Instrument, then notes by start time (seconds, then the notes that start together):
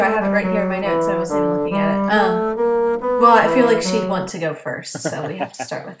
bassoon
0.00 A3
0.20 G3
0.42 F#3
0.83 E3
1.28 D3
1.70 G3
2.14 A3
2.56 A#3
3.00 B3
3.41 E3
3.83 F#3